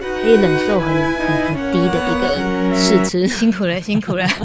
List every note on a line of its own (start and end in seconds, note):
0.00 0.79 D#4
0.00 0.77 F#4
0.00 1.55 B4
0.00 0.78 F#5
0.79 1.55 E4
0.79 1.18 E4
0.79 1.56 G#5
1.18 1.52 D#4
1.52 2.32 A#3
1.52 1.91 C#4
1.52 2.70 F#5
1.59 2.36 C#5
1.94 2.32 B3
2.34 3.09 F#3
2.34 3.09 C#4
2.34 3.09 A#4
2.70 3.08 E5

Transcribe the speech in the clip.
可以忍受很很很低的一个。试吃 辛苦了，辛苦了。